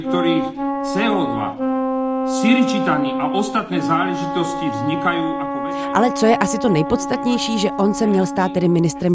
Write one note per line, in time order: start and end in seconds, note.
0.00 0.52 C4
0.52 1.54 C#4
1.54 3.61 C4
3.63 9.02 C#4